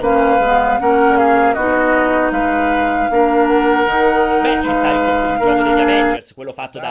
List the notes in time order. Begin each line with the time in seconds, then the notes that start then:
0.00 A#3 C#4 B4 F5
0.39 G#3 B3
0.79 A#3 C#4 A#4 F#5
1.17 G#4 F5
1.53 B3 D#4 F#4 D#5
2.31 G#3 B4 F5
3.10 A#3 D4 A#4
3.47 F#5
3.85 D#3 D#4
4.63 G#3 B4 F5
5.38 A#3 D4 A#4
5.77 G#4